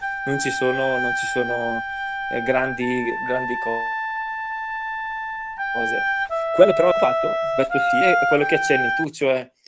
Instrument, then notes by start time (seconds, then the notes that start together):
clarinet
0.00 G5
2.79 A5
5.57 G5
6.29 E5
7.69 F5
8.38 G5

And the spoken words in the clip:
Non ci sono, non ci sono eh, grandi, grandi cose. Quello però fatto, questo sì, è quello che accenni tu, cioè